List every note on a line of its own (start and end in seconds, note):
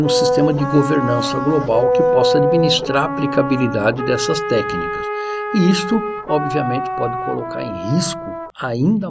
0.00 0.57 B3
0.58 1.69 C#4
1.69 2.82 B3
2.83 3.96 C#4
3.97 6.24 G#4
6.27 7.37 F#4
7.37 8.50 E4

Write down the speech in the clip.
um sistema de governança global que possa administrar a aplicabilidade dessas técnicas. E isto, obviamente, pode colocar em risco ainda